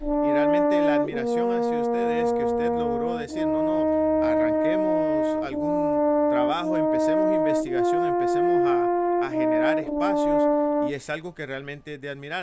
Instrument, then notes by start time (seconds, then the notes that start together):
horn
0.00 D4
1.11 A#3
3.28 D#4
5.50 D4
6.57 D#4
7.65 F4
9.29 D#4
9.86 D4